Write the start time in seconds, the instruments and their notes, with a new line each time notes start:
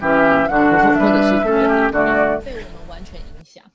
0.00 bassoon E3, clarinet C#4, oboe G4, flute E5
0.48 bassoon D3, clarinet D4, oboe F#4, flute F#5
0.94 bassoon G3, oboe B4, flute E5
1.42 bassoon A3, clarinet C#4, oboe A4
1.68 oboe G4
1.91 bassoon D3, clarinet A3, oboe F#4, flute D5